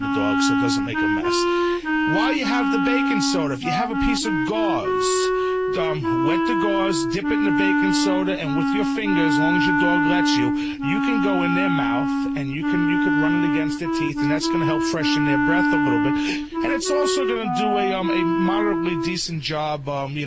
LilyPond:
\new Staff \with { instrumentName = "clarinet" } { \time 4/4 \tempo 4 = 100 cis'4. dis'8 f'4 dis'4 | cis'2 b8 cis'8 dis'8 e'8 | fis'2 e'2 | d'2 cis'4 d'4~ |
d'2 cis'2~ | cis'4 d'2 e'8 d'8 | e'4 d'2~ d'8 e'8 | fis'4 b4 e'2 | }